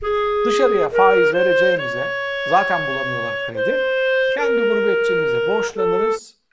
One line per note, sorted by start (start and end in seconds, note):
0.02 0.90 G#4
0.91 1.33 A#4
1.33 1.77 C5
1.77 3.53 C#5
3.54 4.38 C5
4.38 5.70 A#4
5.74 6.18 A4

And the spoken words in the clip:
Dışarıya faiz vereceğimize zaten bulamıyorlar kredi. Kendi gurbetçimize borçlanırız.